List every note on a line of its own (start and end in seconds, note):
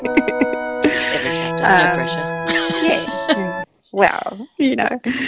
0.00 1.21 B3
0.00 1.23 D#4
0.00 3.05 B4
0.00 1.23 F#5
1.23 2.44 E3
1.23 3.64 E4
1.23 3.05 G#5
2.44 3.05 E4
3.05 3.64 C#4
3.05 3.64 C#5
3.05 3.64 A5